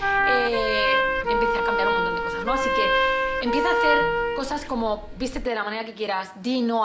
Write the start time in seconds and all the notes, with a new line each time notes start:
0.00 G4
0.52 C5
1.25 A#4
2.45 C5
3.45 A#4